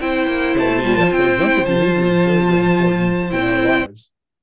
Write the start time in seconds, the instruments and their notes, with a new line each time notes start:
0.00 cello C4, viola E4, violin C5 G5
0.26 cello A#3
0.57 cello A3, violin A5
0.83 cello G3, viola F4
0.97 cello F3
1.10 cello C4, violin G5
1.39 viola E4
1.64 cello F3, viola F4, violin A5
3.30 cello C4, viola E4, violin G5